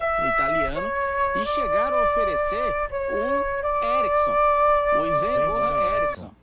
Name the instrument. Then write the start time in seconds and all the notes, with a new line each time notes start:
flute
0.00 E5
0.74 C#5
1.44 D5
2.90 C#5
3.62 D5